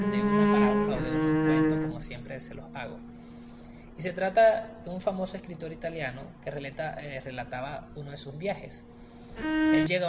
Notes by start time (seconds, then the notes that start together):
0.00 G#3
0.98 D#3
1.90 A#3
9.41 D#4